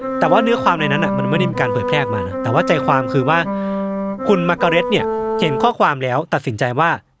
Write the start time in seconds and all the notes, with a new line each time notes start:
0.00 C4
0.76 G3
1.52 B3
2.30 C4
3.43 G3
4.17 C4
4.57 B3
4.95 A3